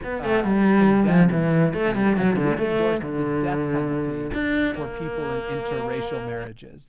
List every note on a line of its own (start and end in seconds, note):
0.03 0.23 B3
0.23 0.43 A3
0.43 1.07 G3
1.07 1.28 F3
1.31 1.73 E3
1.73 1.95 A3
1.95 2.16 G3
2.17 2.35 F#3
2.35 2.57 D3
2.57 3.00 A3
3.01 4.31 D3
4.33 4.74 D4
4.74 6.47 A#3